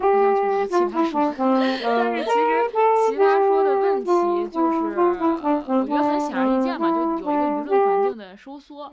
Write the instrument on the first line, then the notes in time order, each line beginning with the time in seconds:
saxophone
0.00 G4
0.68 F4
0.92 E4
1.11 D4
1.36 C4
1.80 A#3
2.26 A#4
2.72 A4
3.14 G4
4.03 F4
4.51 E4
4.93 F4
5.17 E4
5.40 D4
5.66 C4
5.87 D4
6.32 C4
6.76 E4
7.22 D4
7.67 G4